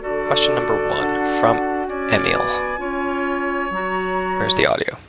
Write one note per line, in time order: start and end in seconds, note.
0.00 0.96 D3
0.00 2.77 F#4
0.00 1.87 A4
0.00 0.94 D5
0.96 1.87 D4
0.96 1.87 F#5
1.87 2.32 C#4
1.87 2.80 D5
1.87 3.72 G#5
2.32 2.78 B3
2.77 3.70 C#4
2.77 3.69 F4
2.77 4.63 C#5
3.70 4.62 F#3
3.70 4.63 F#4
3.70 4.63 A#5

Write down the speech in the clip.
Question number one from Emil. Where's the audio?